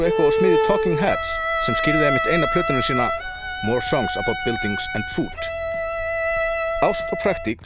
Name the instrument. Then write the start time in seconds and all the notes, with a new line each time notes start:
violin
0.03 A4
1.07 E5
3.19 F#5
5.36 E5